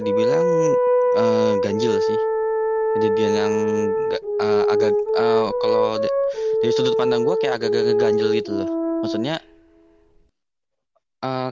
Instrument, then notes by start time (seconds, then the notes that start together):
horn
0.00 B4
1.68 A4
4.22 G#4
5.05 A4
5.48 B4
5.91 C#5
6.34 A4
7.60 G#4
8.44 E4